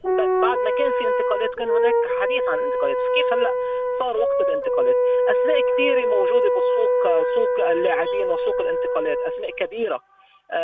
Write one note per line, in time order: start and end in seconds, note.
0.04 0.51 F#4
0.51 1.55 B4
1.57 2.06 A#4
2.06 4.13 B4
4.14 4.62 C#5
4.62 9.79 B4